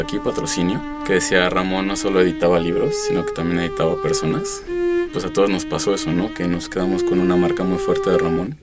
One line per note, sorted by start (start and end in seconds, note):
0.01 1.69 D4
1.69 2.53 D#4
2.56 3.36 G#4
3.36 4.62 G4
4.67 5.07 F4
5.07 6.76 D#4
6.79 7.59 F4
7.59 8.44 G4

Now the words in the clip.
aquí, patrocinio, que decía Ramón no solo editaba libros, sino que también editaba personas pues a todos nos pasó eso, ¿no? Que nos quedamos con una marca muy fuerte de Ramón.